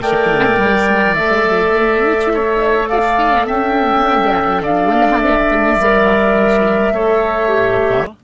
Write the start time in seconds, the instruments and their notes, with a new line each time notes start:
0.00 bassoon A3, clarinet A#4, oboe D5, flute G5
0.57 bassoon G3
1.14 bassoon A3, clarinet A4, flute E5
2.33 oboe C#5
2.88 oboe D5, flute F5
3.46 bassoon C#4, oboe E5, flute G5
4.62 bassoon D4, oboe D5, flute F5
5.19 flute E5
5.79 bassoon G3, clarinet A#4
6.91 bassoon A3, clarinet A4, oboe C#5
7.47 clarinet G4